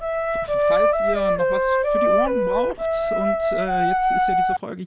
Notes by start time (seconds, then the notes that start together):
0.00 E5
0.47 D5
0.92 E5
1.14 D5
1.38 C5
1.83 D5
2.26 B4
2.77 E5
3.65 F#5